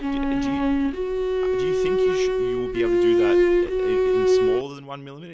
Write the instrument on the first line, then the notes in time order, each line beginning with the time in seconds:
viola
0.00 C#4
0.93 F#4
2.74 F4
3.68 F#4